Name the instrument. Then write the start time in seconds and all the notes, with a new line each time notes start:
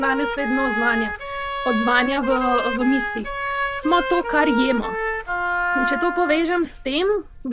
oboe
0.00 A#4
0.37 G#4
1.19 C#5
2.22 C5
2.29 A#4
2.40 C5
2.79 G#4
3.24 C#5
3.82 C5
4.23 A#4
4.82 A4
5.26 F4